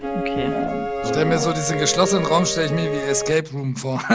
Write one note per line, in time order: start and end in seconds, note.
0.00 0.67 C#4
0.00 1.03 C#4
0.00 0.67 G#4
0.00 2.01 F5
0.67 1.34 G#4
0.67 3.32 C#5
1.03 1.34 C4
1.34 1.65 A#3
1.34 2.68 A#4
1.65 1.99 G#3
2.00 2.66 G3
2.00 3.32 D#5
2.68 3.32 G#3
2.68 3.32 G#4